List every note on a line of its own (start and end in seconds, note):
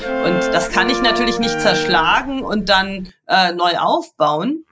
0.00 0.69 A3
0.00 0.68 C4
0.00 0.69 C5
0.00 0.69 F5
0.68 2.06 A#3
0.68 1.40 A#3
0.68 1.38 F4
0.68 1.40 D5
1.38 2.09 D#3
1.38 2.07 A#4
1.38 2.09 G5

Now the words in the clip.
Und das kann ich natürlich nicht zerschlagen und dann äh, neu aufbauen.